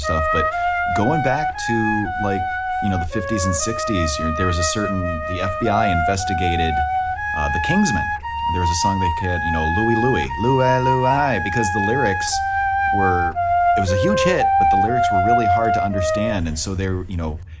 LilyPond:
\new Staff \with { instrumentName = "flute" } { \time 4/4 \tempo 4 = 117 dis''4 f''4 fis''4 gis''4 | fis''2 cis''4 dis''4~ | dis''2. f''4 | fis''2 gis''2 |
ais''2 gis''2 | ais''2 gis''2 | g''2 f''4 c''4 | g''4 f''2 dis''4 | }